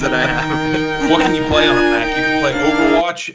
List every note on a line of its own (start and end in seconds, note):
0.00 1.01 D#3
0.00 1.51 D#4
0.00 2.78 A#4
0.00 1.51 G5
1.01 1.51 D#4
1.51 2.00 D4
1.51 2.01 F4
1.51 2.01 G#5
2.00 2.50 D#4
2.00 2.52 D#4
2.00 2.51 G5
2.51 3.01 A#3
2.51 3.01 D4
2.51 3.01 F5
2.78 3.01 G#4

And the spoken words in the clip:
that I have. what can you play on a Mac? You can play Overwatch